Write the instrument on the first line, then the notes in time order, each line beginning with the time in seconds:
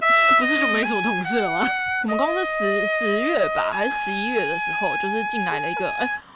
trumpet
0.01 E5
0.41 D#5
0.82 G#5
1.24 F#5
2.07 D#5
3.71 G#5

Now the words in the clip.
不是就没什么同事了吗？我们公司十十月吧，还是十一月的时候，就是进来了一个，哎、欸。